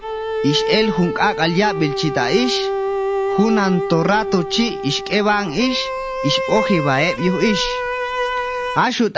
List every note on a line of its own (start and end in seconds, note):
0.00 1.60 A4
1.60 5.57 G4
5.57 7.17 C5
7.17 8.77 B4